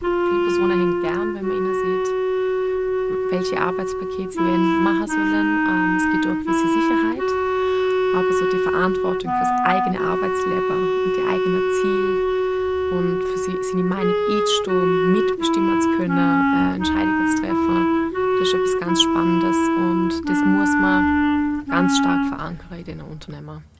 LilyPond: \new Staff \with { instrumentName = "clarinet" } { \time 4/4 \tempo 4 = 86 f'2 fis'2~ | fis'2~ fis'16 e'4 dis'8.~ | dis'4~ dis'16 e'4 fis'4.~ fis'16~ | fis'4~ fis'16 b4 fis'4.~ fis'16~ |
fis'1 | gis'4 fis'4 e'4 cis'4 | dis'4 e'4 fis'4 e'4~ | e'4 d'2 cis'4 | }